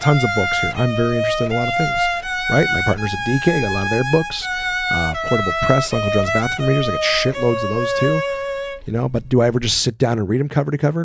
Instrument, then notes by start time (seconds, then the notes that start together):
violin
0.00 F5
0.75 D#5
1.50 F5
2.22 F#5
2.97 G#5
4.41 F#5
5.14 E5
5.91 D#5
6.25 E5
6.42 F#5
6.58 D#5
7.33 C#5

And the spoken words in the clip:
tons of books here. I'm very interested in a lot of things. Right, my partners at DK got a lot of their books uh, portable press, Uncle John's bathroom readers. I got shitloads of those too. You know, but do I ever just sit down and read them cover to cover?